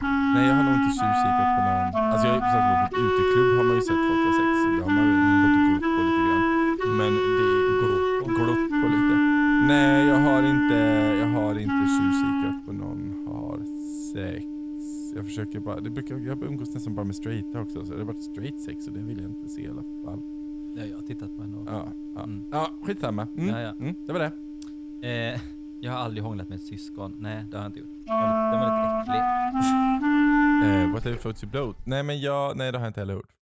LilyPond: \new Staff \with { instrumentName = "clarinet" } { \time 4/4 \tempo 4 = 62 cis'4 b4 a8 b8 fis'4 | e'4 d'4 e'4 fis'4~ | fis'8 e'8 d'2. | cis'4 d'2.~ |
d'1~ | d'1~ | d'1~ | d'4 a4 b8 c'8 d'4 | }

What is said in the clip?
Nej, jag har nog inte tjuvkikat på någon. Alltså jag, sagt, på en uteklubb har man ju sett folk ha sex och det har man väl Mm. stått och glott på lite grann. Mm. Men det... Glott på. Glott på lite. Nej, jag har inte, jag har inte tjuvkikat på någon har sex. Jag försöker bara, det brukar, jag umgås nästan bara med straighta också, så det har varit straight sex och det vill jag inte se i alla fall. Har jag tittat på ändå. Ja, ja. Mm. ja skitsamma. Mm. Ja, ja. Mm, det var det. Eh, jag har aldrig hånglat med ett syskon. Nej, det har jag inte gjort. Den var lite, den var lite äcklig. Eh, whatever floats your boat. Nej, men jag, nej, det har jag inte heller gjort.